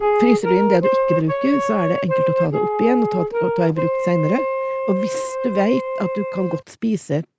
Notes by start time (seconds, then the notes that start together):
0.00 G#4
0.41 A#4
0.81 C5
1.26 C#5
2.07 C5
2.49 G#4
3.30 A#4
3.75 C5